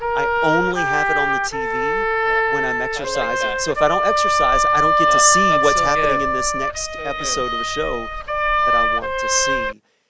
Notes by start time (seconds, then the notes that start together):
0.00 A#4
0.74 G4
1.51 A4
3.02 C5
3.75 D5
6.73 D#5
8.27 D5
9.01 C5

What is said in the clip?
I only have it on the TV yeah. when I'm exercising. Like so if I don't exercise, I don't get yeah, to see what's so happening good. in this next so episode good. of the show that I want to see.